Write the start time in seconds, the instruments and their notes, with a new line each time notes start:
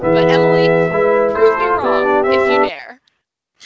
0.00 tuba E3, trombone B3, horn G#4, trumpet E5
0.90 tuba G#3, trombone E4, horn B4
1.34 tuba A3, horn A4, trumpet C5
1.59 trombone F4
1.81 tuba B3, trombone E4, horn G4, trumpet D5
2.02 trombone D4
2.23 trombone C4, tuba C4, trumpet E5
2.46 tuba B3, trombone D4